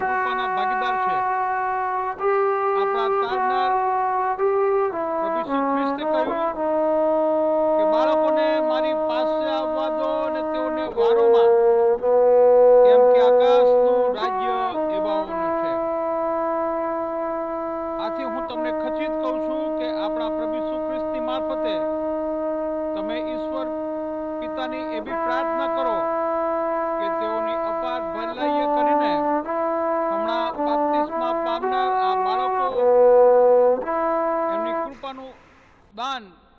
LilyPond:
\new Staff \with { instrumentName = "trombone" } { \time 4/4 \tempo 4 = 55 fis'2 g'4 fis'4 | g'8 e'8 cis'8 dis'16 e'16 dis'2~ | dis'2 ais4 b4~ | b4 fis'8 dis'8 e'2~ |
e'4 dis'2.~ | dis'2. e'4~ | e'2 d'4 e'4 | d'8 e'8 fis'4 b4 e'4 | }